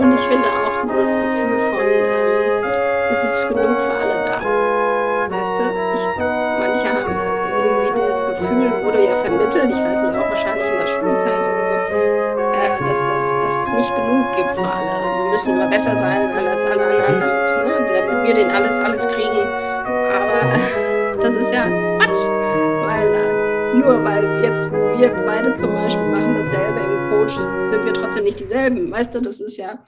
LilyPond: <<
  \new Staff \with { instrumentName = "trumpet" } { \time 4/4 \tempo 4 = 68 cis''4 dis''2 f''4 | fis''4 gis''4 ais''4 fis''4 | cis''4 fis''2~ fis''8 e''8~ | e''8 dis''4. cis''4. gis''8~ |
gis''8 ais''4 gis''4. fis''8 f''8 | dis''8 f''4 fis''4 dis''4 e''8 | dis''4 cis''4 b'4 ais'4 | gis'8 ais'8 b'2 ais'4 | }
  \new Staff \with { instrumentName = "horn" } { \time 4/4 gis'4. ais'8 c''4 cis''4~ | cis''4 b'4 ais'4 b'4 | ais'8 b'8 cis''8 ais'8 b'8 cis''8 dis''4 | cis''4. c''4 gis'4 cis''8~ |
cis''4. dis''4 c''4 cis''8~ | cis''2~ cis''8 b'4. | ais'8 gis'8 ais'4 gis'4 g'4 | dis'4 cis'8 dis'8 f'4 fis'4 | }
  \new Staff \with { instrumentName = "trombone" } { \time 4/4 f'4 dis'4 gis'2 | cis'8 dis'8 f'4 fis'8 e'8 dis'4 | fis'4. e'8 dis'8 cis'8 dis'8 e'8 | gis'8 a'4 gis'8 fis'8 f'4.~ |
f'8 fis'8 f'8 dis'4 gis'4.~ | gis'4. fis'2 gis'8 | dis'1 | b8 ais8 gis4 cis'2 | }
  \new Staff \with { instrumentName = "tuba" } { \time 4/4 cis'4 c'4 gis4 cis'4 | ais4 gis4 fis4 b4 | fis8 gis8 ais8 fis8 b8 ais8 c'8 cis'8~ | cis'8 fis4 gis4 cis4 cis'8~ |
cis'8 fis4 c'4 gis4 cis'8~ | cis'8 b4 ais4 b8 ais8 gis8 | g8 f8 g8 dis8 gis4 dis4 | gis8 fis8 f8 dis8 cis4 fis4 | }
>>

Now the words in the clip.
Und ich finde auch dieses Gefühl von, ähm, es ist genug für alle da. Weißt du, ich manche haben äh, irgendwie dieses Gefühl, wurde ja vermittelt, ich weiß nicht, auch wahrscheinlich in der Schulzeit oder so, äh, dass, das, dass es nicht genug gibt für alle. Also wir müssen immer besser mhm. sein als alle anderen, mhm. damit, ne, damit wir den alles, alles kriegen. Aber mhm. das ist ja Quatsch, weil äh, nur weil jetzt wir beide zum Beispiel machen dasselbe im Coach, sind wir trotzdem nicht dieselben. Weißt du, das ist ja.